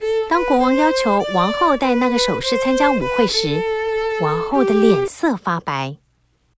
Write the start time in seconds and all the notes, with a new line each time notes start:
0.00 A4
0.32 B4
0.59 C5
1.19 D5
1.81 B4
2.42 C5
3.00 B4
3.32 A4
4.54 G4